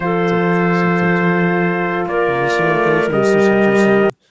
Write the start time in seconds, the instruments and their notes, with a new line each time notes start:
0.00 cello F3, horn F4, clarinet A4, trumpet C5
2.08 cello A#3, clarinet A#4, trumpet D5
2.58 cello A3
3.11 cello G3, horn G4, trumpet D#5